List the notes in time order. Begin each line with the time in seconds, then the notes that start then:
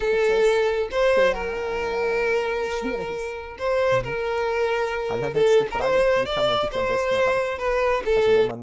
0.00 A4
0.91 C5
1.34 A#4
3.58 C5
4.03 A#4
5.33 A4
5.70 A#4
5.81 C5
6.25 D5
6.71 C5
7.58 B4
8.05 A4